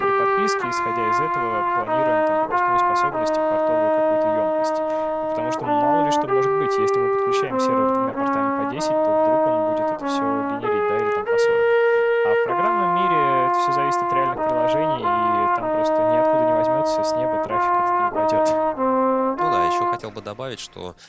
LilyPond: \new Staff \with { instrumentName = "trombone" } { \time 4/4 \tempo 4 = 96 g'4 f'2 dis'4 | f'4 dis'2.~ | dis'4 d'4 g'2 | c'4 cis'4 dis'2 |
cis'4 gis'4 ais'2 | f'2. dis'4 | f'4 dis'2. | f'4 dis'4 c'4 f'4 | }